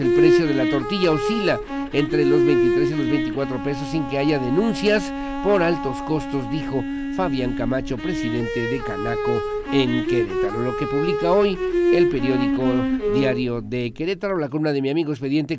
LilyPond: \new Staff \with { instrumentName = "viola" } { \time 4/4 \tempo 4 = 143 f'4 dis'4 gis'2 | cis'8 dis'8 f'2 dis'4 | cis'1~ | cis'1~ |
cis'2. dis'4 | ais'4 gis'2 cis'8 dis'8 | f'8 fis'8 gis'2~ gis'8 fis'8 | f'4 cis'4 c'4 gis4 | }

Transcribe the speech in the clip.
El precio de la tortilla oscila entre los 23 y los 24 pesos sin que haya denuncias por altos costos, dijo Fabián Camacho, presidente de Canaco en Querétaro. Lo que publica hoy el periódico Diario de Querétaro, la columna de mi amigo Expediente